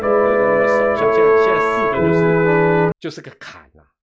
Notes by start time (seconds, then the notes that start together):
0.00 G#3 E4 B4 D5
0.97 A3 A4 C#5
1.93 E3 G#4 B4
2.43 D4